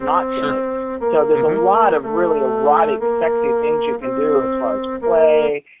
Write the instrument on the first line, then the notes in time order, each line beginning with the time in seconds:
bassoon
0.00 C4
1.00 A#3
2.03 A3
3.00 A#3
4.00 C4
5.01 A#3